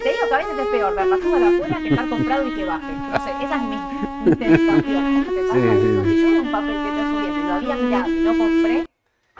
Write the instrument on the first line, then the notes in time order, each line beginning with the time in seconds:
viola
0.00 A#4
0.41 G#4
0.99 F#4
1.22 F4
1.61 D#4
2.80 C#4
4.44 E4
4.83 C#4
5.25 F#4
6.03 E4
6.43 D4
7.63 B3
8.04 E4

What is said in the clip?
Te digo que a veces es peor ver la suba de afuera que estar comprado y que baje. No sé, esa es mi, mi sensación. ¿A no te pasa Sí, eso? sí, Si yo veo un papel que está subiendo y lo había mirado y no compré,